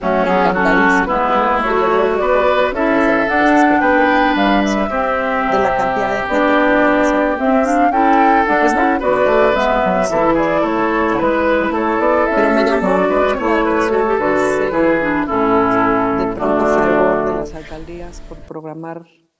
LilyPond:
<<
  \new Staff \with { instrumentName = "flute" } { \time 4/4 \tempo 4 = 110 fis'8 gis'8 a'4 b'4 cis''4 | d''4 e''4 fis''4 g''4 | f''8 e''2. d''8~ | d''4. e''8 f''8 g''4 fis''8~ |
fis''8 d''4 e''4. d''8 cis''8~ | cis''8 b'4 cis''8 d''8 e''4 d''8~ | d''8 cis''4. b'2 | a'2 fis'2 | }
  \new Staff \with { instrumentName = "oboe" } { \time 4/4 cis'4 fis'4 e'2 | b'4 a'2 b'4~ | b'4 g'2.~ | g'2~ g'8 a'4.~ |
a'8 b'2 a'8 gis'8 a'8~ | a'8 b'4 a'2~ a'8 | b'8 cis''8 b'8 a'4. gis'4 | e'2 d'2 | }
  \new Staff \with { instrumentName = "clarinet" } { \time 4/4 a8 b8 cis'4 b4 fis'4~ | fis'4 e'4 d'2~ | d'4 c'2~ c'8 d'8~ | d'4. c'8 d'8 e'4 d'8 |
e'8 fis'4 b4 e'4.~ | e'2. fis'16 g'16 fis'8~ | fis'8 e'4 fis'16 g'16 fis'4 e'8 d'8 | cis'2 a2 | }
  \new Staff \with { instrumentName = "bassoon" } { \time 4/4 fis2 gis4 a4 | b4 cis'4 d'4 b4 | g4 c'4 c4. b8~ | b4. c'4 cis'4 d'8 |
cis'8 b8 a8 gis8 fis8 e4 a8~ | a8 gis4 a8 b8 cis'4 fis8 | gis8 a4. d4 e4 | a,2 d2 | }
>>